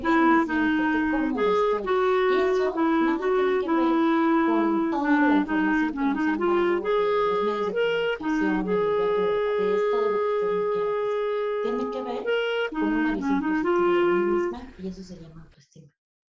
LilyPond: \new Staff \with { instrumentName = "clarinet" } { \time 4/4 \tempo 4 = 132 e'4 dis'2 gis'4 | fis'2 e'4 fis'4 | e'2. d'4 | dis'4 cis'8 dis'8 f'4 gis'4~ |
gis'4 ais'4 dis'4 gis'4~ | gis'1~ | gis'2. ais'4 | dis'4 cis'8 dis'8 f'2 | }